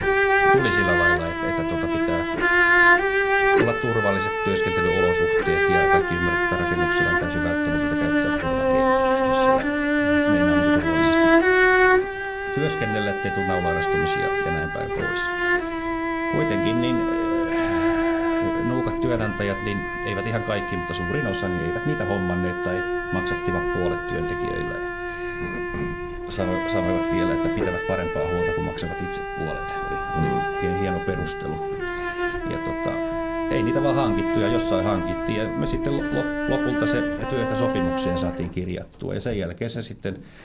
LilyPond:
\new Staff \with { instrumentName = "cello" } { \time 4/4 \tempo 4 = 50 g'8 f'8 e'4 f'8 g'8 a'4~ | a'8 g'8 f'4 d'4 c'4 | d'4 e'8 fis'8 g'2~ | g'8 f'8 e'2. |
f'1~ | f'2 e'4 a'4 | g'2~ g'8 f'8 e'4~ | e'2 d'4 c'4 | }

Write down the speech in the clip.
tuli sillä lailla, että, että tota pitää olla turvalliset työskentelyolosuhteet ja kaikki ymmärretään, että rakennuksilla on täysin välttämätöntä käyttää turvakenkiä, jos siellä hmm. meinaa niin turvallisesti työskennellä, ettei tule naulaanastumisia ja näin päin pois. Kuitenkin niin äh, nuukat työnantajat, niin eivät ihan kaikki, mutta suurin osa, niin eivät niitä hommanneet tai maksattivat puolet työntekijöillä. Ja sano, sanoivat vielä, että pitävät parempaa huolta kuin maksavat itse puolet. Oli, oli mm. hieno perustelu. Ja tota, ei niitä vaan hankittu ja jossain hankittiin ja me sitten lopulta se sopimukseen saatiin kirjattua ja sen jälkeen se sitten